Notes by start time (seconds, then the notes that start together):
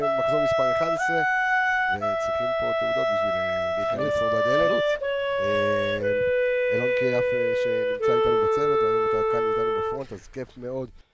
0.00 E5
0.98 F#5
2.00 E5
3.96 D5
5.00 C#5
6.01 B4
7.99 A4